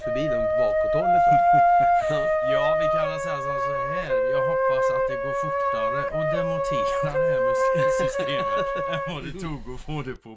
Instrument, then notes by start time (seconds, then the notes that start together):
flute
0.00 D#5
1.01 F5
2.01 D#5
3.02 C#5
4.08 C5
5.08 C#5
6.10 D#5
6.34 C#5
7.13 C5
8.12 C#5